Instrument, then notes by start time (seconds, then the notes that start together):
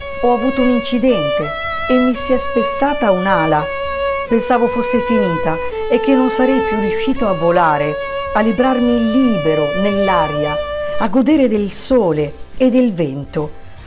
violin
0.00 C#5
1.08 D5
1.42 E5
2.14 C#5
2.87 D5
3.58 C#5
4.27 B4
5.70 A4
7.15 C#5
8.57 D5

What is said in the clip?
ho avuto un incidente e mi si è spezzata un'ala Pensavo fosse finita e che non sarei più riuscito a volare. a librarmi libero nell'aria, a godere del sole e del vento.